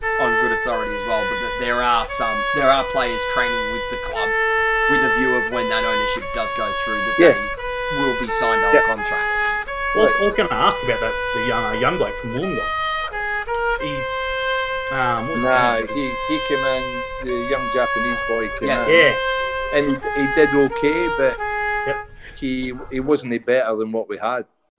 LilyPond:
\new Staff \with { instrumentName = "oboe" } { \time 4/4 \tempo 4 = 87 a'4 b'2 cis''4 | b'2 a'2 | b'4 cis''2 b'4 | a'4 gis'4 cis''4 b'4~ |
b'2 dis''4 gis'8 ais'8 | c''2 cis''4 c''4~ | c''4 cis''2 c''4~ | c''4 gis'4 ais'4 gis'4 | }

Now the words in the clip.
on good authority as well. But that there are some there are players training with the club with a view of when that ownership does go through that Yes. they will be signed on Yeah. contracts. I was, I was going to ask about that. The young, uh, young bloke from Wollongong. He, um, what was his Nah, he he came in, the young Japanese boy came Yeah. in, yeah, and he, he did okay, but Yep. he he wasn't any better than what we had.